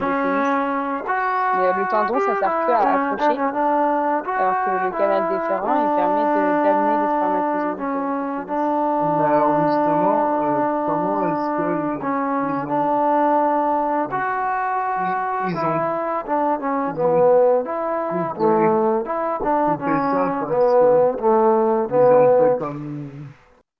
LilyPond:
\new Staff \with { instrumentName = "trombone" } { \time 4/4 \tempo 4 = 85 cis'4. fis'4. g'8 e'8 | cis'8 d'16 cis'16 d'4 fis'4 e'4 | d'2. cis'4 | d'1~ |
d'4 cis'4 d'2 | fis'2 e'4 d'8 cis'8 | b4 e'4 a4 e'8 d'8 | cis'4 b4 a4 b4 | }